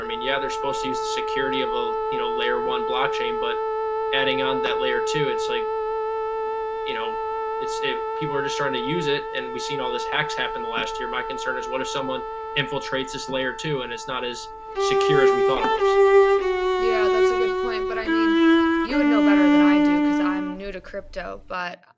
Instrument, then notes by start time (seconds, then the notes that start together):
violin
0.00 A4
14.75 G4
15.60 A4
15.79 G4
16.40 F#4
18.06 E4
18.90 D4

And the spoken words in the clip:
I mean, yeah, they're supposed to use the security of a, you know, layer one blockchain, but adding on that layer two, it's like, you know, it's it, people are just starting to use it, and we've seen all this hacks happen the last year. My concern is, what if someone infiltrates this layer two and it's not as secure as we thought it was? Yeah, that's a good point. But I mean, you would know better than I do because I'm new to crypto. But